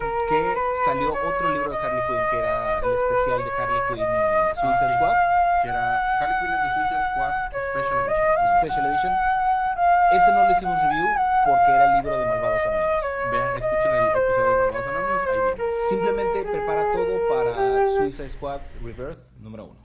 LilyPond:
\new Staff \with { instrumentName = "flute" } { \time 4/4 \tempo 4 = 106 ais'4 b'4 cis''4 dis''4~ | dis''4 b'4 cis''4 dis''4 | f''2 fis''2~ | fis''4~ fis''16 cis''4 dis''8 f''8 fis''8.~ |
fis''4~ fis''16 f''4. fis''8 gis''8 fis''16~ | fis''16 f''4 dis''4.~ dis''16 cis''4 | dis''4 c''4 cis''4 c''8 ais'8~ | ais'4 gis'4 ais'4 g'4 | }